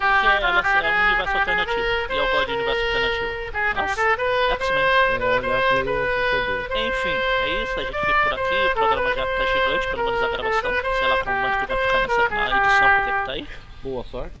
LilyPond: \new Staff \with { instrumentName = "oboe" } { \time 4/4 \tempo 4 = 144 g'4 f'8 g'8 gis'4 g'8 gis'8 | ais'4 c''4 ais'2~ | ais'8 gis'8 g'8 a'8 b'4 c''4~ | c''8 b'8 c''4 b'2 |
c''2. d''4 | c''4 a'8 b'8 c''2 | ais'4 a'8 b'8 c''4 g'4 | c''4 ais'8 gis'8 g'2 | }